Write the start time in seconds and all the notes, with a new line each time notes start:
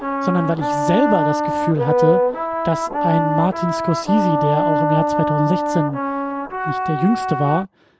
0.00 C#4
0.59 D4
1.76 B3
2.33 E4
2.92 D4
3.51 E4
4.06 D4
5.92 C#4
6.50 F#4